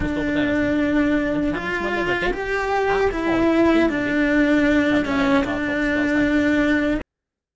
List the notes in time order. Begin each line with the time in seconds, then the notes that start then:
0.00 D4
1.54 F4
2.33 G4
3.11 E4
3.89 D4
5.05 C#4
5.44 D4